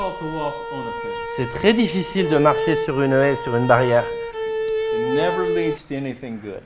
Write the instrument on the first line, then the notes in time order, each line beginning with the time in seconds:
violin
0.00 A#4
2.16 A4
2.90 A#4
4.32 A4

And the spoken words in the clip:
C'est très difficile de marcher sur une haie, sur une barrière. It never leads to anything good.